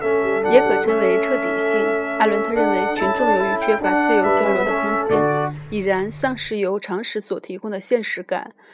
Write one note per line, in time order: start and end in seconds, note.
0.00 0.22 A3
0.00 0.42 C#4
0.00 4.22 A4
0.00 0.43 E5
0.22 0.43 G3
0.42 0.63 F#3
0.42 0.84 D4
0.42 0.86 F#5
0.63 0.85 G3
0.86 2.55 A3
0.86 2.53 C#4
0.86 2.56 E5
2.53 2.96 D4
2.53 2.98 D4
2.53 2.96 F#5
2.96 3.80 C#4
2.96 3.18 E4
2.96 3.59 A5
3.18 3.38 D4
3.38 3.80 E4
3.60 3.81 G5
3.80 4.22 D4
3.80 4.44 D4
3.80 4.23 F#5
4.22 4.65 G3
4.22 4.65 B4
4.22 5.08 E5
4.44 4.54 C#4
4.54 4.65 B3
4.65 5.07 A3
4.65 5.10 C#4
4.65 5.51 A4
5.09 5.51 D3
5.09 5.53 F#4
5.09 5.51 D5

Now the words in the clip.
也可称为彻底性。阿伦特认为，群众由于缺乏自由交流的空间，已然丧失由常识所提供的现实感。